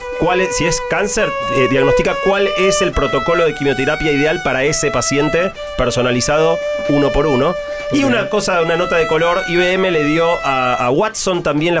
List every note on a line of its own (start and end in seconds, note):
0.00 1.16 B4
1.17 1.75 C#5
1.75 2.04 B4
2.06 2.32 C#5
2.32 2.91 D5
2.93 3.48 E5
3.48 4.64 F#5
4.65 5.53 E5
5.55 8.59 D5
8.59 9.17 E5
9.17 9.74 F#5
9.74 10.91 E5